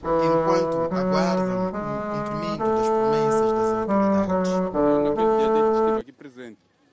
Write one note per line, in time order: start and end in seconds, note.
0.04 0.89 E3
0.90 1.71 F#3
1.71 2.57 G#3
2.58 3.86 A3
3.86 4.26 G3
4.26 4.69 F#3
4.73 5.15 D3
5.15 6.00 A3